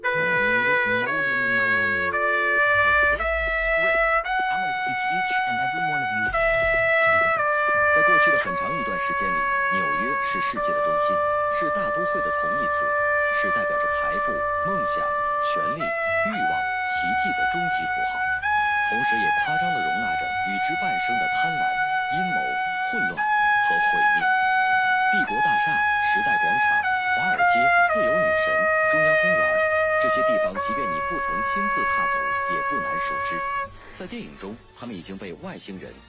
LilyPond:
\new Staff \with { instrumentName = "trumpet" } { \time 4/4 \tempo 4 = 57 b'4 cis''4 d''4 e''4 | fis''2 e''4 d''4 | cis''2 d''2~ | d''2. e''8 fis''8~ |
fis''4. gis''4 fis''4.~ | fis''2 gis''4 fis''4 | gis''4. fis''8 f''8 dis''4.~ | dis''4 cis''2. | }